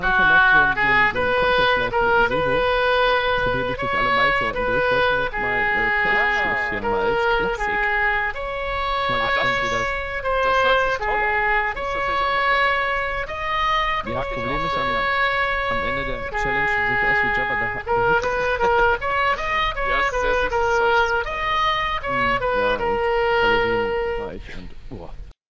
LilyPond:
\new Staff \with { instrumentName = "oboe" } { \time 4/4 \tempo 4 = 79 fis'4 gis'8 b'4 ais'8 b'4~ | b'4 cis''4 b'4 gis'4~ | gis'4 ais'4 gis'4 cis''4~ | cis''4. c''4 gis'4 cis''8~ |
cis''4. dis''4 cis''4.~ | cis''4. gis'2 ais'8 | b'8 ais'8 cis''8 dis''8 cis''8 b'8 ais'4 | dis''4 cis''8 b'8 ais'2 | }